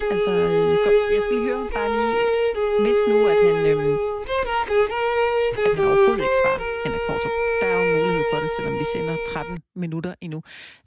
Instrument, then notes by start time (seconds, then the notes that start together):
violin
0.00 G#4
1.71 A#4
2.54 G#4
4.27 C5
4.45 A#4
4.68 G#4
4.89 A#4
5.56 G#4
5.77 G4
6.19 C5
6.58 A#4